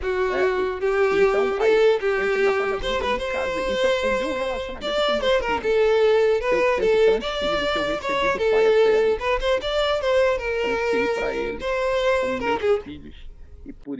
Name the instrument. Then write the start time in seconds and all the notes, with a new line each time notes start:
violin
0.02 F#4
0.80 G4
1.59 A4
2.00 G4
2.82 C5
3.01 B4
3.18 C5
4.81 D5
5.21 C5
5.40 A#4
5.62 A4
6.40 B4
6.80 A4
7.21 D5
8.01 C#5
8.37 A4
9.19 B4
9.40 C5
9.61 D5
10.01 C5
10.37 A#4
11.60 C5
12.39 A#4
12.60 G#4